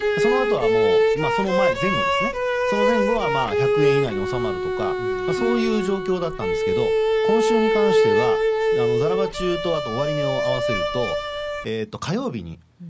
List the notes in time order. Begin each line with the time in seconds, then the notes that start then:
0.00 G#4
0.60 A4
1.16 A#4
1.46 C5
1.74 C#5
2.32 B4
3.18 A#4
3.49 G#4
4.09 F#4
6.39 A4
9.33 D5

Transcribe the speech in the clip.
その後はもう、まあ、その前、前後ですね。その前後はまあ100円以内に収まるとか、うん、まあ、そういう状況だったんですけど、今週に関しては、あのザラバ中とあと終値を合わせると、えー、と火曜日に